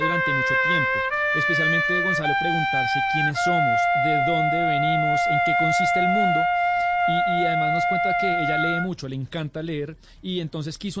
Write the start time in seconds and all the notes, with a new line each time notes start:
0.00 C5
1.10 D5
2.22 G5
3.34 F5